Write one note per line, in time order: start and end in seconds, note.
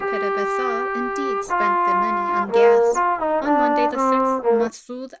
0.00 1.46 G4
1.49 2.47 F4
2.48 2.95 A#3
2.95 3.19 F4
3.19 3.44 D#4
3.44 3.93 D4
3.93 4.42 C4
4.42 4.66 A#3